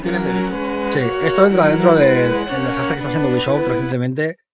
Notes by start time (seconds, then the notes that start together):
0.00 F#3 C#4 A#4 F#5
0.51 G#3 B4
0.99 A#3 F#4 C#5
1.50 F#3 E4 A#4
1.95 G#3 B4
2.48 A#3 C#4 C#5
2.98 B3 D4 B4
3.45 E4